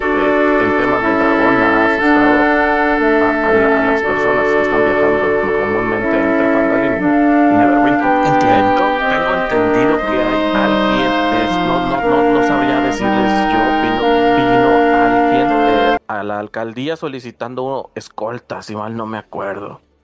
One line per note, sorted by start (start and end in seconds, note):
0.00 0.99 D4
0.00 0.97 F#4
0.00 7.98 A4
0.00 0.99 D5
0.99 1.99 C#4
0.99 2.00 E4
0.99 1.99 E5
1.99 3.50 D4
1.99 2.99 D4
1.99 2.99 F#5
2.99 3.99 A3
2.99 4.00 E5
3.50 4.00 C#4
4.01 5.97 D3
4.01 6.00 F#4
4.01 6.00 D5
5.97 6.97 C#4
5.97 6.99 E4
5.97 7.00 E5
6.99 8.99 D4
6.99 7.99 D4
6.99 8.01 F5
7.98 9.00 B3
7.98 9.97 G4
7.98 8.99 G5
8.99 9.49 C4
8.99 10.96 D#5
9.49 9.99 A#3
9.49 10.00 D4
9.97 10.51 G#3
9.97 12.02 D#4
9.97 11.97 C5
10.51 11.01 G3
10.96 11.49 G#3
10.96 12.96 F5
11.49 11.99 F3
11.98 12.48 A#3
11.98 12.98 D4
11.98 15.48 A#4
12.48 12.98 G#3
12.98 13.48 G3
12.98 13.98 D#4
12.98 14.00 G5
13.50 13.99 G#3
13.99 15.48 A#3
13.99 15.97 D4
13.99 15.97 F5
15.48 15.97 A3
15.48 15.97 C5